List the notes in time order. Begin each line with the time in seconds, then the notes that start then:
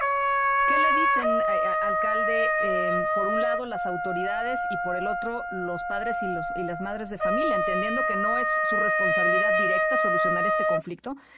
0.00 C#5
1.21 D#5
3.61 F5
7.19 D#5